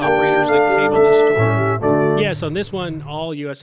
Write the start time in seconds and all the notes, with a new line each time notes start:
0.00 A#3 D4 G4 G5
0.46 A3 A4 F5
0.67 G3
0.94 A3 E5
1.36 A2 C#4
1.56 G4
1.79 D3 A3 F#4 D5